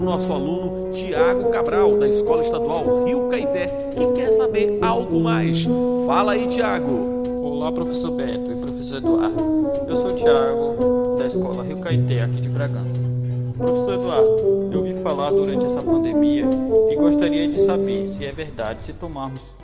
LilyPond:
\new Staff \with { instrumentName = "tuba" } { \time 4/4 \tempo 4 = 106 fis2 b8 ais8 gis4 | ais4 b4 cis'4 b8 a8 | gis8 fis8 e4 b2~ | b1 |
e'8 dis'8 cis'8 b8 ais4 b4 | fis4 b,2. | b4 a8 g8 fis4 g8 b8 | e'8 d'8 c'8 a8 d'4 g4 | }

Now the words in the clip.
nosso aluno Tiago Cabral, da Escola Estadual Rio Caeté, que quer saber algo mais. Fala aí, Tiago! Olá, professor Beto e professor Eduardo. Eu sou o Tiago, da Escola Rio Caeté, aqui de Bragança. Professor Eduardo, eu ouvi falar durante essa pandemia e gostaria de saber se é verdade se tomarmos